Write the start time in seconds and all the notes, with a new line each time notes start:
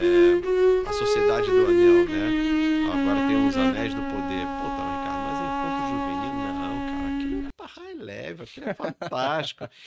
0.01 F4
0.43 F#4
0.86 G#4
1.47 F#4
1.65 F4
2.07 D#4
2.91 C#4
3.52 C4
3.75 C#4